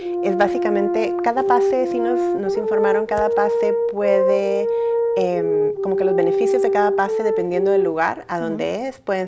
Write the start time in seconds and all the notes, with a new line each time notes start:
0.00 F4
1.34 G4
1.76 F4
2.43 G4
2.54 A#4
2.61 A4
3.08 A#4
4.00 C5
4.41 A#4
5.31 G#4
5.74 G4
7.04 A4
7.52 G4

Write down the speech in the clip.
es básicamente, cada pase, si nos, nos informaron, cada pase puede... Em, como que los beneficios de cada pase, dependiendo del lugar a donde es, pueden